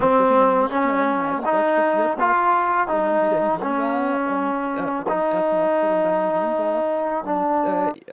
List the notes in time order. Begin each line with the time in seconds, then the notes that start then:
0.00 C4
0.70 C#4
1.45 D#4
2.19 F4
2.87 D#4
3.61 C#4
5.08 D#4
7.25 D4